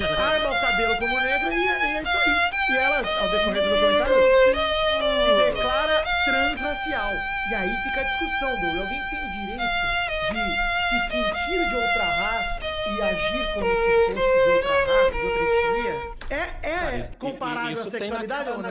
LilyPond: \new Staff \with { instrumentName = "violin" } { \time 4/4 \tempo 4 = 119 dis''4 f''4 g''4 gis''4 | f''4 g''4 dis''4 d''4 | c''4 dis''4 d''4 dis''4 | f''4 g''2.~ |
g''2. f''4 | dis''8 f''4. dis''8 f''4.~ | f''4 dis''2 ais'4 | c''4 cis''8 c''8 ais'2 | }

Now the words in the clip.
arma o cabelo como negra e é, e é isso aí. E ela, ao decorrer do documentário, se declara transracial. E aí fica a discussão, Doug. Alguém tem o direito de se sentir de outra raça e agir como se fosse de outra raça, de outra etnia? É, é Cara, isso- comparável isso à tem sexualidade naquela, ou não?